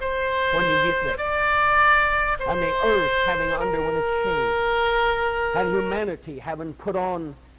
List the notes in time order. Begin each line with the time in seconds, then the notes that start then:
0.00 C5
1.17 D5
2.39 C5
3.59 A#4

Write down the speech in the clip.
when you get there. And the earth having underwent a change, and humanity having put on